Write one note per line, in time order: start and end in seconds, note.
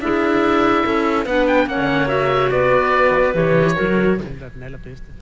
0.00 0.84 D4
0.00 1.26 E4
0.00 0.84 G#4
0.00 1.25 E5
0.84 1.25 C#4
0.84 1.25 A4
1.25 1.66 B3
1.25 1.67 D4
1.25 1.66 B4
1.25 1.46 F#5
1.47 1.68 G5
1.66 2.49 A#3
1.66 2.07 C#4
1.66 2.52 C#5
1.66 2.08 F#5
2.07 3.32 F#4
2.07 2.49 E5
2.50 3.34 B3
2.50 3.75 B4
2.50 3.33 D5
3.33 3.76 E3
3.33 3.75 G4
3.33 4.19 C#5
3.75 4.20 F#3
3.75 4.17 F#4
3.75 4.17 A#4